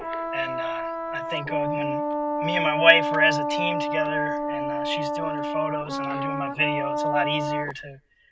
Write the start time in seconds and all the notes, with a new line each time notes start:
0.00 E4
1.46 D4
5.87 C#4
6.57 D4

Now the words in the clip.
And uh, I think when me and my wife were as a team together and uh, she's doing her photos and I'm doing my video, it's a lot easier to